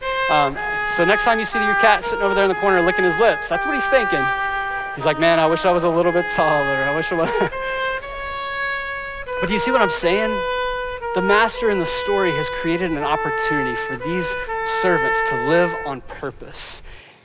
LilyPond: \new Staff \with { instrumentName = "oboe" } { \time 4/4 \tempo 4 = 120 c''4 gis'2 g'4 | ais'4 gis'2 g'4~ | g'2 dis'2 | gis'2~ gis'8 ais'8 c''4 |
cis''2~ cis''8 b'8 ais'4 | b'2 ais'4 b'4~ | b'2 a'2 | b'4 a'2. | }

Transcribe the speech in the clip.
Um, so next time you see your cat sitting over there in the corner licking his lips, that's what he's thinking. He's like, man, I wish I was a little bit taller. I wish I was. but do you see what I'm saying? The master in the story has created an opportunity for these servants to live on purpose.